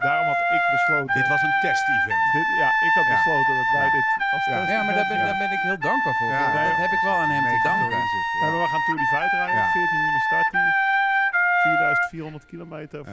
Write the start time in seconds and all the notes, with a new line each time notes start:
0.00 F5
1.07 G5
2.09 A5
4.19 G5
5.80 A5
7.90 A#5
8.96 A5
9.20 G5
9.47 A5
10.53 G5
11.32 F5